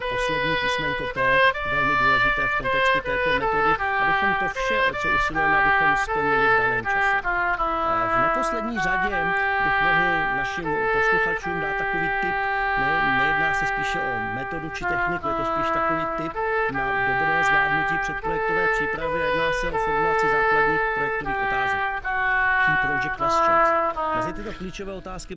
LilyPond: \new Staff \with { instrumentName = "oboe" } { \time 4/4 \tempo 4 = 79 b'4. c''8 d''4. c''8 | b'8 a'8 g'4 c''8 d''8 g'4 | a'4 g'8 f'8 e'4. fis'8 | g'2 a'4 g'4~ |
g'2.~ g'8 f'8 | e'4. a'8 g'2 | a'4 b'4 a'2 | g'4 fis'4. e'4 dis'8 | }